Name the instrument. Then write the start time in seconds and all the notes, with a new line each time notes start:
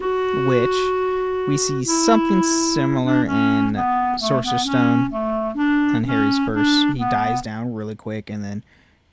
clarinet
0.00 F#4
1.85 E4
3.03 D4
3.25 C#4
3.74 B3
4.20 A3
4.43 B3
4.64 C#4
5.10 A3
5.55 D4
6.05 C#4
6.52 D4
6.96 B3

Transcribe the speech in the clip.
Which we see something similar in Sorcerer's Stone on Harry's first. He dies down really quick and then